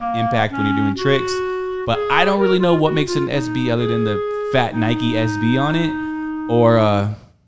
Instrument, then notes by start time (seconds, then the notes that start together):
clarinet
0.00 A#3
0.50 C#4
0.95 F#4
1.90 G#4
2.36 A#4
2.58 F4
2.83 F#4
3.05 F4
3.29 D#4
3.75 G#4
4.69 D#4